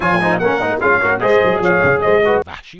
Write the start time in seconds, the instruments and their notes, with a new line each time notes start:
0.00 tuba F3, trombone F4, horn C#5, trumpet G#5
0.21 trombone D#4, horn C5
0.38 tuba A#3, trombone C#4, horn A#4, trumpet F#5
0.60 trombone D#4
0.80 tuba C#4, trombone F4, horn G#4, trumpet F5
1.01 trombone F#4, horn A#4
1.20 tuba G#3, trombone G#4, horn C5, trumpet D#5
1.44 tuba F#3
1.60 tuba F3, horn C#5, trumpet F5
1.83 tuba C#3
2.01 tuba G#3, horn C5, trumpet D#5
2.24 trombone F#4, horn B4